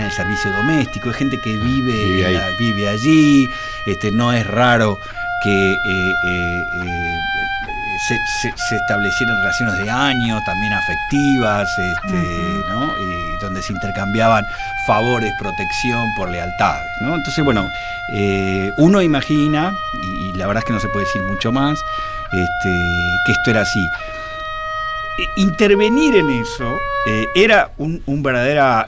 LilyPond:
\new Staff \with { instrumentName = "oboe" } { \time 4/4 \tempo 4 = 70 gis'4 dis''2.~ | dis''2 f''2 | g''4 gis''4 f''4. fis''8 | gis''4 fis''8 f''8 dis''2 |
f''4 g''4 gis''4 f''4~ | f''2 dis''2 | cis''4 dis''4 f''2 | dis''2 ais'4 cis''4 | }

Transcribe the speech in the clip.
en el servicio doméstico, hay gente que vive, vive, allí, este, no es raro que eh, eh, se, establecieran relaciones de años, también afectivas, este, ¿no? y donde se intercambiaban favores, protección por lealtades. ¿no? Entonces, bueno, uno imagina, y, la verdad es que no se puede decir mucho más, este, que esto era así. intervenir en eso eh, era un, verdadera,